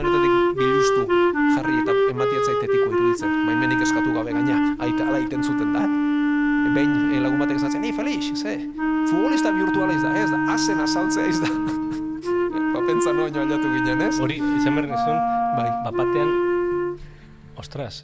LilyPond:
\new Staff \with { instrumentName = "clarinet" } { \time 4/4 \tempo 4 = 113 f'4 g'4 f'8 d'8 dis'8 g'8 | gis'4 g'8 f'8 dis'2 | d'4 dis'4 d'2~ | d'1~ |
d'8 dis'2.~ dis'8~ | dis'2. f'8 dis'8 | f'4 dis'2 d'4 | ais2 f'2 | }